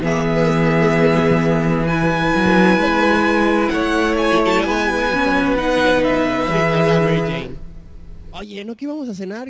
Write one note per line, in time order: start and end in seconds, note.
0.00 2.31 E3
0.00 1.87 B3
0.00 1.87 G#4
0.00 1.86 E5
1.86 5.11 E4
1.86 3.72 B4
1.86 3.69 G#5
2.35 2.76 F#3
2.76 3.69 G#3
3.69 4.63 A3
3.69 4.65 C#5
3.69 4.15 F#5
4.17 4.40 G#5
4.45 4.62 A5
4.62 6.48 B3
4.62 7.42 B4
4.62 5.54 G#5
5.12 5.57 C#4
5.57 6.50 D#4
5.57 6.03 F#5
6.03 7.42 E5
6.48 7.40 E3
6.48 7.42 G#4